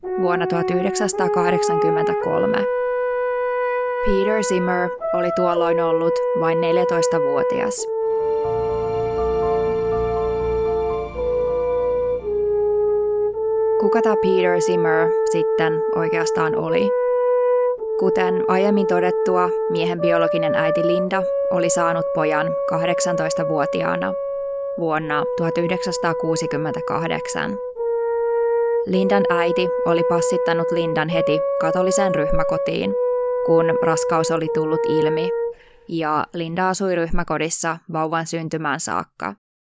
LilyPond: \new Staff \with { instrumentName = "horn" } { \time 4/4 \tempo 4 = 54 fis'4 gis'4 b'2~ | b'8 e''8 b'2 a'4~ | a'2 b'4 gis'4 | a'2. b'4 |
a'2 d''4 cis''4~ | cis''2~ cis''8 b'4.~ | b'4 ais'4 b'2 | cis''4. b'4. ais'4 | }